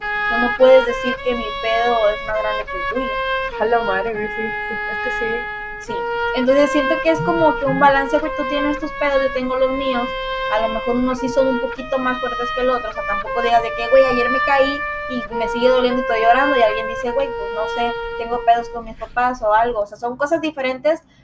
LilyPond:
\new Staff \with { instrumentName = "oboe" } { \time 4/4 \tempo 4 = 102 gis'4 ais'8 c''8 cis''2 | c''8 cis''8 c''4 ais'4 gis'4~ | gis'2 ais'4 c''4 | ais'4 gis'8 ais'8 c''4 cis''4 |
c''2. ais'4 | dis''2 d''8 c''8 d''4~ | d''2 ais'4 c''4~ | c''4 ais'2. | }